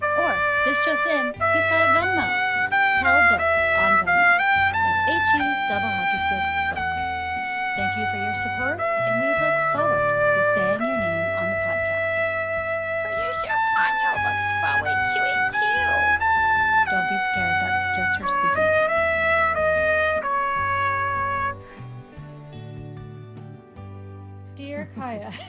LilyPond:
\new Staff \with { instrumentName = "trumpet" } { \time 4/4 \tempo 4 = 89 d''2 e''4 fis''4 | g''8 f''8 e''4 f''8 g''8 a''4 | g''2 fis''2~ | fis''4 e''4. d''4. |
e''1 | a''4 gis''4 fis''4 gis''4 | a''4 fis''2 cis''8 dis''8 | e''4 dis''4 cis''2 | }